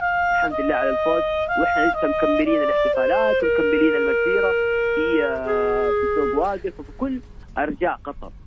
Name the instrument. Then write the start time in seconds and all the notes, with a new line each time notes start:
clarinet
0.00 F5
0.50 D#5
1.48 F5
1.94 D#5
2.45 D5
2.94 C5
3.41 A#4
5.45 G#4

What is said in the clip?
الحمد لله على الفوز. وإحنا لسه مكملين الاحتفالات ومكملين المسيرة. في آه، في سوق واقف وفي كل أرجاء قطر.